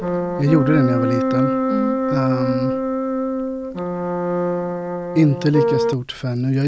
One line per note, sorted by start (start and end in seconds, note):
0.00 0.43 F3
0.43 3.74 C4
3.74 5.50 F3
5.52 5.93 A#3